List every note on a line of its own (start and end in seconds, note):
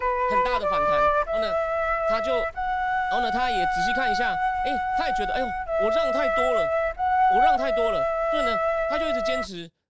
0.00 0.61 B4
0.61 1.25 D5
1.26 2.52 E5
2.54 5.66 F#5
5.66 6.92 E5
6.96 7.57 F#5
7.57 9.46 E5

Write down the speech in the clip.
很大的反弹。然后呢，他就。然后呢，他也仔细看一下，哎，他也觉得，哎呦，我让太多了，我让太多了，所以呢，他就一直坚持，